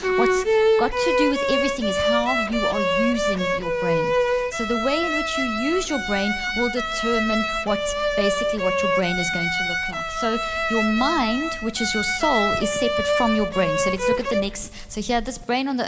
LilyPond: \new Staff \with { instrumentName = "violin" } { \time 4/4 \tempo 4 = 133 fis'4 a'4 b'4 cis''4 | d''4 e''8 d''8 cis''4 d''8 cis''8 | b'2 e''2~ | e''4 fis''2 e''4~ |
e''4 d''2 cis''4 | fis''2 e''2~ | e''2 fis''4 e''4 | d''2 cis''4 b'8 cis''16 d''16 | }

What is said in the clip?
What's got to do with everything is how you are using your brain. So the way in which you use your brain will determine what basically what your brain is going to look like. So your mind, which is your soul, is separate from your brain. So let's look at the next. So here, this brain on the.